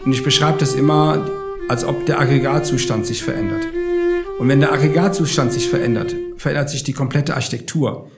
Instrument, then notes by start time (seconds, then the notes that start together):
viola
0.00 G4
1.59 F4
3.21 E4
3.73 F4
4.24 G4
5.31 F4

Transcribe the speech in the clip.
Und ich beschreibe das immer, als ob der Aggregatzustand sich verändert. Und wenn der Aggregatzustand sich verändert, verändert sich die komplette Architektur.